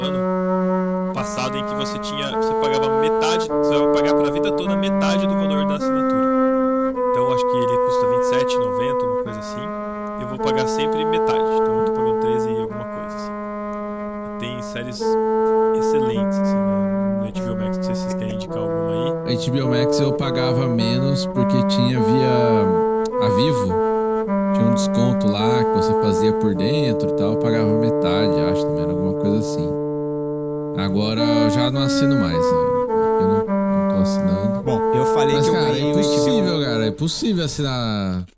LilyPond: \new Staff \with { instrumentName = "bassoon" } { \time 4/4 \tempo 4 = 52 fis4 gis4 a4 d4 | g4 c'4 b2 | gis4 a2 gis4~ | gis4 a4 g4 fis4 |
e4 d8 e8 fis8 g8 a4 | b8 a8 g4 a4 d4~ | d2. d'8 cis'8 | b8 a8 g4 a4 d4 | }